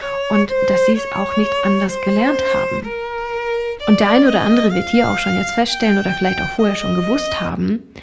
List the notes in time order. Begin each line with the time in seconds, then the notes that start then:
0.00 C#5
0.49 C5
0.95 C#5
1.88 C5
2.83 A#4
3.80 D5
4.26 D#5
4.70 F5
5.67 G5
6.58 D#5